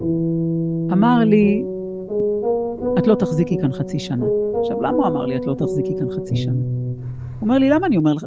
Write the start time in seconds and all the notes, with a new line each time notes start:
0.00 E3
1.40 F#3
2.08 G#3
2.42 A#3
2.80 B3
3.48 F#3
4.19 G#3
4.53 A#3
4.88 B3
5.58 F#3
6.30 B2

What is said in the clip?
אמר לי, את לא תחזיקי כאן חצי שנה. עכשיו, למה הוא אמר לי, את לא תחזיקי כאן חצי שנה? הוא אומר לי, למה אני אומר לך?